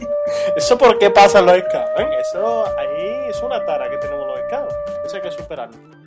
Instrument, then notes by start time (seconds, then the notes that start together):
horn
0.00 D5
0.79 A#4
1.57 D#5
2.35 D5